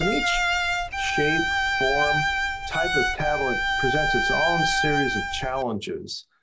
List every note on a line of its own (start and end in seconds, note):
0.00 0.89 F5
0.92 2.70 G5
2.70 3.15 F#5
3.19 5.62 G5